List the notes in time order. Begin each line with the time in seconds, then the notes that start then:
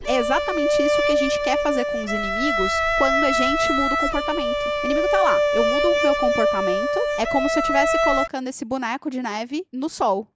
0.04 D5
2.07 E5
4.12 D5
7.24 E5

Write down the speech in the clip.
É exatamente isso que a gente quer fazer com os inimigos quando a gente muda o comportamento. O inimigo tá lá. Eu mudo o meu comportamento. É como se eu estivesse colocando esse boneco de neve no sol.